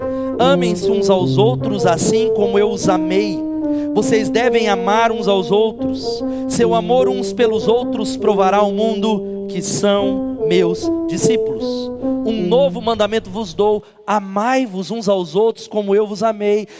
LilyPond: \new Staff \with { instrumentName = "tuba" } { \time 4/4 \tempo 4 = 150 c'4 f4 g4 c4 | c'8 ais8 a4 ais4 dis'4~ | dis'4 d'4 c'4 ais4~ | ais2~ ais8 c'8 ais8 c'8~ |
c'8 f4 g4 a8 b8 c'8~ | c'8 g2.~ g8~ | g4 c'4 a4 e'4 | a4 b4 c'4 f4 | }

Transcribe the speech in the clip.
amem-se uns aos outros assim como eu os amei. Vocês devem amar uns aos outros. Seu amor uns pelos outros provará ao mundo que são meus discípulos. Um novo mandamento vos dou: amai-vos uns aos outros como eu vos amei.